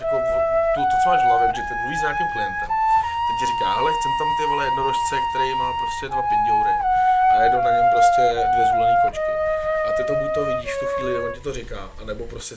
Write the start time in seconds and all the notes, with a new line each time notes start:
0.00 E5
0.76 F#5
1.52 G#5
2.68 A5
3.02 A#5
6.09 G#5
6.81 F#5
7.56 F5
8.34 F#5
8.72 F5
9.12 D#5
10.63 C#5